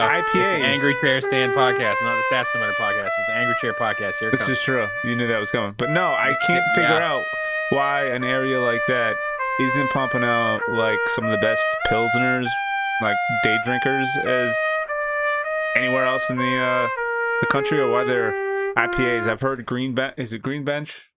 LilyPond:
\new Staff \with { instrumentName = "trumpet" } { \time 4/4 \tempo 4 = 99 a'4 b'4 g'4 c''4 | d''4 e''4 d''2~ | d''4. e''4 f''4 dis''8~ | dis''4. d''2 c''8~ |
c''8 d''4 ais'4 dis''4 f''8~ | f''8 g''4 f''4 g''4 dis''8~ | dis''8 d''4 dis''4. c''4 | ais'4 gis'4 g'4 f'4 | }